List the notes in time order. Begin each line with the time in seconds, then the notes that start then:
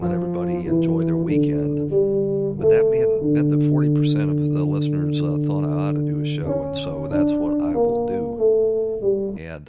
0.01 F3
0.66 E3
1.27 D3
1.90 G3
2.61 A3
3.21 D3
6.45 C#4
7.10 D4
7.74 A#3
8.38 A3
9.01 G3